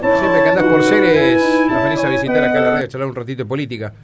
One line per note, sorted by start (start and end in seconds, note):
0.00 0.56 C#4
0.00 0.56 E4
0.00 0.56 C#5
0.00 0.57 A5
0.56 1.12 D#4
0.56 1.12 F#4
0.56 1.68 B4
0.56 1.13 F#5
1.12 2.24 E4
1.12 1.41 E4
1.12 1.68 G#5
1.41 1.69 D#4
1.68 2.26 C#4
1.68 1.96 E5
1.68 1.96 A5
1.96 2.24 C#5
1.96 2.24 G#5
2.25 2.81 B3
2.25 2.53 B4
2.25 2.81 D#5
2.25 2.81 F#5
2.53 2.81 A4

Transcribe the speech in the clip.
No, Siempre que andás por gusto. Ceres, nos venís a visitar acá a la red a charlar un ratito de política.